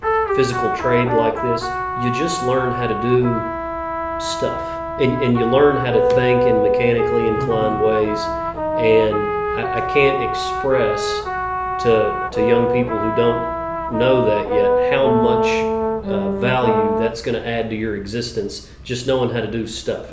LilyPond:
\new Staff \with { instrumentName = "trombone" } { \time 4/4 \tempo 4 = 112 a'8 g'8 fis'8 e'8 d'8 e'8 fis'4~ | fis'2 e'2~ | e'2 fis'4 b4~ | b4 gis'4 fis'4 e'4 |
dis'4 gis'4 fis'2 | gis'4 fis'2 b4 | e'2 dis'4 b4 | a2 g4 a4 | }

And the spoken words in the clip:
physical trade like this, you just learn how to do stuff. And, and you learn how to think in mechanically inclined ways. And I, I can't express to, to young people who don't know that yet how much uh, value that's going to add to your existence just knowing how to do stuff.